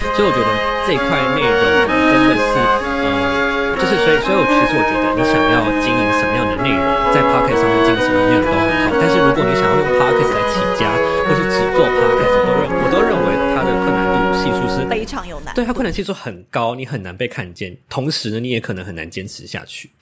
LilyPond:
<<
  \new Staff \with { instrumentName = "oboe" } { \time 4/4 \tempo 4 = 128 dis''2 f''4 fis''4 | gis''4. fis''8 f''2 | fis''4 gis''2 g''4 | gis''2 e''2 |
fis''2 gis''4 fis''4 | e''4 dis''2 cis''4~ | cis''4 dis''2 cis''4 | b'4 ais'2. | }
  \new Staff \with { instrumentName = "flute" } { \time 4/4 c''2 cis''2 | dis''4 c''4 cis''2~ | cis''4 c''4 ais'8 c''8 cis''4 | c''2 gis'2 |
cis''4 b'2 cis''4 | ais'4 b'2. | ais'4 b'4. ais'8 gis'8 fis'8 | gis'4 fis'2. | }
  \new Staff \with { instrumentName = "cello" } { \time 4/4 gis'2. ais'4 | dis'4 gis'2. | ais'4 dis'2.~ | dis'2 cis'2 |
e'4 dis'4 e'8 dis'8 cis'4 | fis'2 gis'2 | fis'2 b4 cis'4~ | cis'1 | }
  \new Staff \with { instrumentName = "bassoon" } { \time 4/4 gis2 cis'8 c'8 ais4 | c'4 gis4 cis'2 | c'8 ais8 c'8 d'8 dis'4 dis4 | gis2 cis'4 b4 |
ais4 b4 e4 ais4 | fis4 b8 ais8 gis8 fis8 e4 | fis4 b8 ais8 gis8 fis8 f8 dis8 | f8 cis8 fis2. | }
>>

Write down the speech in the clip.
所以我觉得这块内容呢，嗯、真的是，嗯、呃。就是，所以，所以我其实我觉得，你想要经营什么样的内容，在 Podcast 上面经营什么样的内容都很好。但是，如果你想要用 Podcast 来起家，或是只做 Podcast，我都认，我都认为 它的困难度系数是非常有难。对，它困难系数很高，你很难被看见，同时呢，你也可能很难坚持下去。